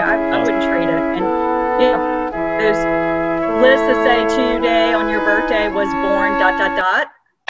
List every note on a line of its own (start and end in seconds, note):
0.00 1.17 C#4
0.00 1.70 E4
0.00 1.18 G#4
0.00 1.17 E5
1.17 2.30 B3
1.17 2.31 A4
1.17 2.32 F#5
1.73 2.29 D#4
2.31 3.46 E3
2.31 6.81 E4
2.31 3.41 G#4
2.31 4.58 E5
3.41 4.58 A3
3.41 4.54 C#5
4.58 5.14 E4
4.58 5.70 B4
4.58 5.71 G#5
5.14 5.71 D#4
5.70 6.81 C#4
5.70 6.81 C#5
5.70 6.81 A5